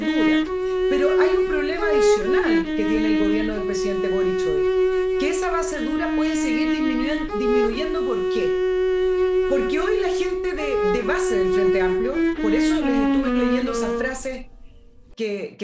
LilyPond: \new Staff \with { instrumentName = "viola" } { \time 4/4 \tempo 4 = 136 dis'4 fis'2. | gis'4 fis'8 e'8 dis'2 | fis'1~ | fis'4 dis'2.~ |
dis'8 gis'4 fis'2~ fis'8~ | fis'1 | gis'4 fis'2~ fis'8 e'8 | dis'4 cis'4 b4 ais4 | }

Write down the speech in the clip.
dura. Pero hay un problema adicional que tiene el gobierno del presidente Boric hoy, que esa base dura puede seguir disminuyendo. disminuyendo ¿Por qué? Porque hoy la gente de, base del Frente Amplio, por eso les estuve leyendo esas frases que,